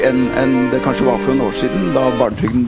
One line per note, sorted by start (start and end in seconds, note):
0.00 0.73 A#3
0.00 1.51 D4
0.00 0.75 F4
0.00 1.50 A#4
0.73 1.49 G3
0.73 1.89 G4
1.51 2.26 C4
1.51 2.26 D#4
1.51 2.26 D#5
1.91 2.26 A4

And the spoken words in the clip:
enn, en det kanskje var for noen år siden, da barnetrygden